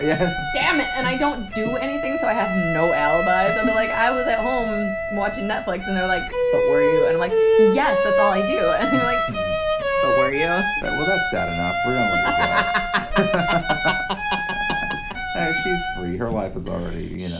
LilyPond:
\new Staff \with { instrumentName = "violin" } { \time 4/4 \tempo 4 = 119 fis''2. e''4~ | e''1~ | e''2.~ e''8 fis''8~ | fis''8 b'2 a'4 cis''8~ |
cis''8 dis''4 e''4 dis''4 cis''8~ | cis''8 gis''4 fis''4 f''4.~ | f''2 dis''8 f''8 fis''4 | gis''2 fis''2 | }